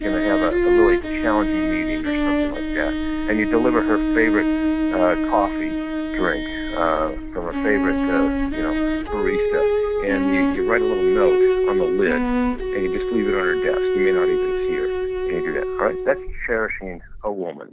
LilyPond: \new Staff \with { instrumentName = "viola" } { \time 4/4 \tempo 4 = 118 dis'4 f'4 dis'2 | d'4 dis'2.~ | dis'1~ | dis'2~ dis'8. cis'4~ cis'16~ |
cis'8. dis'4 gis'2 cis'16~ | cis'8. fis'2. b16~ | b8. fis'2.~ fis'16~ | fis'1 | }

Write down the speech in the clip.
going to have a, a really challenging meeting or something like that, and you deliver her favorite uh, coffee drink uh, from a favorite, uh, you know, barista, and you, you write a little note on the lid, and you just leave it on her desk. You may not even see her, and you do that. All right, that's cherishing a woman.